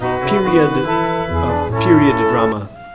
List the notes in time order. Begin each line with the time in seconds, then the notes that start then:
0.00 B2 D#4 F#4 B4
0.21 C#3 E4
0.42 D#3 B3 F#4
0.83 E3 E4 A4
1.29 E2 G#4
1.48 D4
1.68 A2 C#4 E4 A4
2.15 A3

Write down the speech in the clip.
period, a period drama,